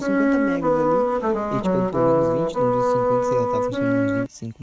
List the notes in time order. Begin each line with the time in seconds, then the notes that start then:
0.00 C#4
0.61 B3
1.21 A3
1.33 G#3
1.63 F#3
1.91 E3
2.53 B3
3.71 C#4